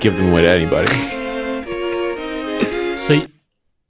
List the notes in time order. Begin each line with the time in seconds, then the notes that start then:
0.00 C4 D#4 G#4 G#5
0.55 C#4 F5
0.80 A#4
1.08 A3 C4 C5
1.63 A#3 F4 A#4 C#5
2.16 C4 D#4 D#5
2.44 G#4
2.69 C#4 F4 F5
2.96 F#4 A#4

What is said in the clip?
give them away to anybody. So y-